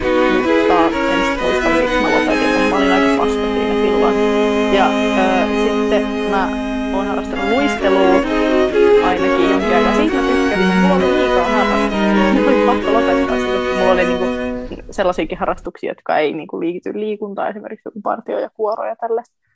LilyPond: <<
  \new Staff \with { instrumentName = "violin" } { \time 4/4 \tempo 4 = 131 b'2 cis''4 dis''8 e''8 | fis''4 gis''4 e''4 dis''4~ | dis''1~ | dis''1 |
f''4 cis''4 dis''4 gis'4 | cis''8 dis''8 e''4 fis''2 | dis''4 e''4 dis''8 cis''8 b'4 | cis''4 dis''2. | }
  \new Staff \with { instrumentName = "violin" } { \time 4/4 fis'4 gis'4 ais'4 b'4~ | b'8 a'8 gis'2.~ | gis'1~ | gis'1~ |
gis'4 fis'8 f'8 dis'4 gis'4 | fis'4 gis'4 fis'4 ais'4 | b'2 ais'4 gis'4 | fis'1 | }
  \new Staff \with { instrumentName = "viola" } { \time 4/4 dis'4 e'2 fis'8 e'8 | dis'2 cis'4 c'4~ | c'1~ | c'1~ |
c'4 cis'4 gis'8 fis'8 f'8 dis'8 | cis'4 b4 cis'4 fis'4~ | fis'4 b8 cis'8 dis'2 | cis'4 b2. | }
  \new Staff \with { instrumentName = "cello" } { \time 4/4 b4 e'8 dis'8 cis'4 b4~ | b4 c'4 cis'4 gis4~ | gis1~ | gis1 |
cis'8 gis8 ais4 c'4 cis'8 c'8 | ais4 gis4 ais4 fis4 | b4 gis4 g4 gis4 | ais4 b2. | }
>>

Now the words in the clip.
mutta en sit muista miksi mä lopetin, mutta mä olin aika paska siinä silloin. Ja ö, sitten mä oon harrastanut luistelua ainakin jonkin aikaa. Siitä mä tykkäsin, mutta mulla oli liikaa harrastuksia. Mulla oli pakko lopettaa se, koska mulla oli niinku sellaisiakin harrastuksia, jotka ei niinku liity liikuntaan, esimerkiksi joku partio ja kuoro ja tällaista.